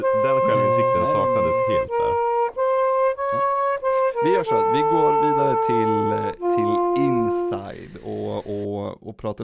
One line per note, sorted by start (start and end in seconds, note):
0.00 1.87 C5
1.87 2.51 A#4
2.56 3.15 C5
3.15 3.78 C#5
3.81 4.12 C5
4.12 4.43 A#4
4.43 6.35 A4
6.36 7.63 F4